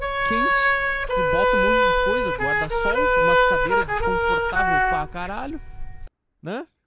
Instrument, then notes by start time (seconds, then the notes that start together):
oboe
0.00 C#5
1.08 B4
2.38 G#4
2.70 A#4
2.93 B4
3.69 A#4
3.88 G#4
4.00 A#4
4.53 F#4